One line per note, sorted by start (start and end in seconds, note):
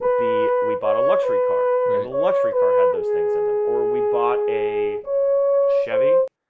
0.00 0.81 B4
0.81 1.22 C#5
1.22 2.06 B4
2.11 2.52 C#5
2.52 2.94 B4
2.94 5.03 G#4
5.04 5.88 C#5
5.90 6.28 C5